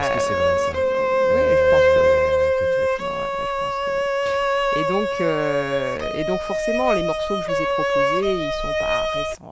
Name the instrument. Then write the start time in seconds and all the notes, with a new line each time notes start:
violin
0.00 C#5
0.74 C5
2.99 C#5
6.00 D#5
7.48 C#5
8.22 D#5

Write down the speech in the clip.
est-ce que c'est vrai, ça? Oui, je pense que oui. Euh, Peut-être. Ouais, je pense que oui. Et donc, euh, et donc forcément, les morceaux que je vous ai proposés, ils sont pas récents,